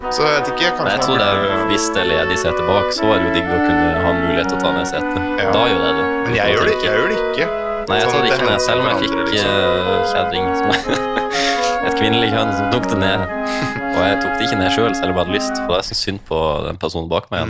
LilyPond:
<<
  \new Staff \with { instrumentName = "flute" } { \time 4/4 \tempo 4 = 122 fis'2 d''4 cis''4~ | cis''4 d''4 e''4 fis''4 | e''4 fis''2.~ | fis''4 dis''2 e''4 |
fis''4 dis''4 cis''4 dis''4 | f''4 fis''4 gis''4 f''4 | fis''4 f''4 dis''2 | f''2. dis''4 | }
  \new Staff \with { instrumentName = "oboe" } { \time 4/4 dis'2 e'2 | a'4 b'4 a'2~ | a'4 ais'4 b'4 cis''4~ | cis''4 b'2. |
cis''4 b'4. ais'8 b'4~ | b'4 cis''4 dis''4 cis''4~ | cis''4 b'4 ais'4 gis'4~ | gis'2.~ gis'8 fis'8 | }
  \new Staff \with { instrumentName = "clarinet" } { \time 4/4 b2. e'4 | fis'2 e'4 d'4 | cis'2 d'4 cis'4~ | cis'4 fis'2 gis'4 |
fis'2 e'4 fis'4 | gis'4 cis'4 gis'2 | cis'2. c'4 | cis'2. c'4 | }
  \new Staff \with { instrumentName = "bassoon" } { \time 4/4 b2 gis4 a4~ | a4 b4 cis'4 d'4 | a4 fis4 b4 ais4~ | ais4 b4. ais8 gis4 |
ais4 b4 cis'4 b4 | ais8 gis8 ais4 c'4 cis'8 b8 | ais4 gis4 fis4 gis4 | cis2. gis4 | }
>>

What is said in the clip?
Så jeg vet ikke, kanskje Nei, jeg tror man burde... det, Hvis det er ledig sete bak, så er det jo digg å kunne ha en mulighet til å ta ned setet. Ja. Da gjør jeg det. Men jeg gjør, det, jeg gjør det ikke. Nei, jeg sånn tar det ikke ned, selv om jeg fikk liksom. eh, kjerring et kvinnelig kjønn som tok det ned. Og jeg tok det ikke ned sjøl, selv, selv om jeg hadde lyst, for det er så synd på den personen bak meg.